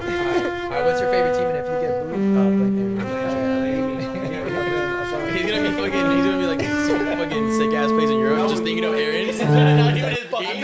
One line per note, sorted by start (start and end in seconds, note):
0.00 0.70 F4
0.70 2.12 B3
2.12 3.01 G3
3.02 4.44 C4
4.46 5.18 F4
5.18 5.51 E4
5.51 5.87 D4
5.88 6.59 C#4
6.62 7.31 D4
7.31 9.43 A3
9.43 10.14 D3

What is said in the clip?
It's All okay. right, all right, what's your favorite team? And if you get booed, uh, blame Aaron in the Blame future. me, Alright, blame me, bro. You get blame me. I'm sorry. He's gonna be fucking. He's gonna be like some fucking sick ass place in Europe, No, just thinking of know, Aaron. it's- it's- Not even his Fucking.